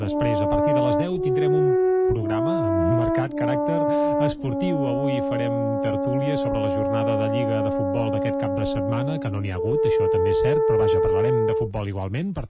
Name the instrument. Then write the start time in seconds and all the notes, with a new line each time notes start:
horn
0.00 D4
1.11 F#4
2.18 E4
3.27 D4
4.36 C#4
9.55 A4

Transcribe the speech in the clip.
Després, a partir de les 10, tindrem un programa amb un marcat caràcter esportiu. Avui farem tertúlia sobre la jornada de Lliga de Futbol d'aquest cap de setmana, que no n'hi ha hagut, això també és cert, però vaja, parlarem de futbol igualment per